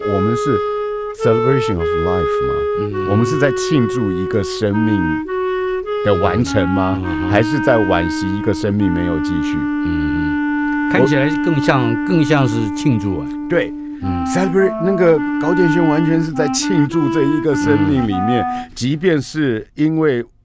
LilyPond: \new Staff \with { instrumentName = "clarinet" } { \time 4/4 \tempo 4 = 103 gis'2 a'4 gis'4~ | gis'4 fis'2. | dis'4 fis'4 gis'4 cis'4 | dis'2. d'4~ |
d'1~ | d'1 | c'4 a4 d'2 | c'8 d'8 e'4 d'8. c'16 b4 | }